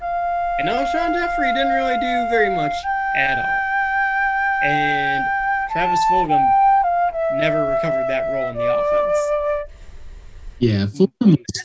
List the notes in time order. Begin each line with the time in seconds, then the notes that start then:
0.00 F5
2.82 G5
5.68 A5
6.28 G5
6.83 F5
7.11 E5
8.53 D5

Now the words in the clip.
And Alshon Jeffery didn't really do very much at all. And Travis Fulgham never recovered that role in the offense. Yeah, Fulgham,